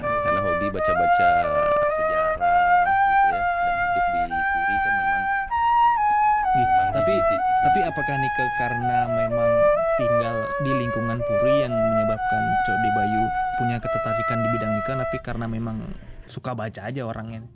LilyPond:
\new Staff \with { instrumentName = "flute" } { \time 4/4 \tempo 4 = 126 d''4. dis''8 f''4 d''4 | dis''4 f''4 g''4 f''4~ | f''4 g''2~ g''8 ais''8~ | ais''8 gis''4 fis''4 e''4 fis''8~ |
fis''8 gis''2 fis''8 e''8 d''8~ | d''8 e''8 d''8 cis''2 d''8~ | d''8 e''4 fis''2~ fis''8~ | fis''4 e''2. | }